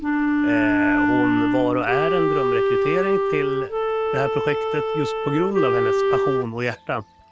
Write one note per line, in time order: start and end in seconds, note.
0.00 1.85 D4
1.87 3.68 G4
3.68 5.52 A4
5.52 6.44 G4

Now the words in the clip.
Eh, hon var och är en drömrekrytering till det här projektet just på grund av hennes passion och hjärta.